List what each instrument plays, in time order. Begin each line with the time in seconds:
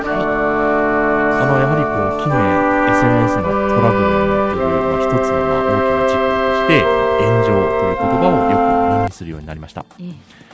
0.00 bassoon D3, oboe F#4, flute D5
0.07 clarinet A3
2.28 bassoon B3, clarinet D4, oboe G4
3.42 bassoon G3, clarinet G4, oboe B4
4.54 bassoon C4, oboe C5, flute E5
6.82 bassoon A#3
7.95 bassoon A3, clarinet C4, flute F5